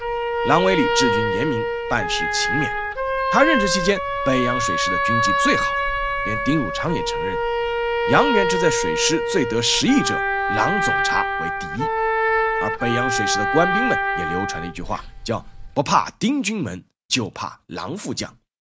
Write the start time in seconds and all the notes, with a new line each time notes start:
0.00 A#4
1.97 G#4
2.95 C5
3.93 C#5
6.87 A#4
9.86 G4
11.78 A4
12.79 G4